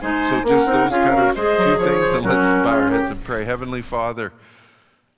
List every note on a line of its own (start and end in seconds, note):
0.00 0.42 G#3
0.00 0.45 D#4
0.00 0.45 C5
0.00 0.44 G#5
0.42 0.65 A#3
0.42 0.66 C#4
0.42 0.90 A#4
0.42 0.89 F#5
0.65 0.88 C4
0.65 0.88 D#4
0.89 1.33 C#4
0.89 1.12 F4
0.89 1.09 G#4
0.89 1.34 F5
1.09 1.35 F#4
1.09 1.31 A#4
1.35 1.57 G#3
1.35 2.22 G#4
1.35 1.78 C5
1.35 1.79 D#5
1.57 1.77 F#3
1.77 2.22 F3
1.77 2.22 C#5
1.77 2.00 C#5
2.00 2.22 C5
2.22 2.67 F#3
2.22 3.10 C#4
2.22 2.67 F#4
2.22 2.68 A#4
2.68 3.13 C#3
2.68 2.90 F4
2.68 2.87 G#4
2.87 3.12 G4
2.87 3.09 A#4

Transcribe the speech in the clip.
So, just those kind of few things, and let's bow our heads and pray. Heavenly Father,